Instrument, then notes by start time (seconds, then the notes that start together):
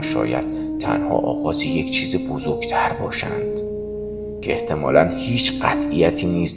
tuba
0.00 D#4
0.84 D4
1.64 C4
2.42 A#3
3.25 G#3
4.47 A#3
4.85 C4
5.70 D4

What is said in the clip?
شاید تنها آغاز یک چیز بزرگتر باشند که احتمالا هیچ قطعیتی نیست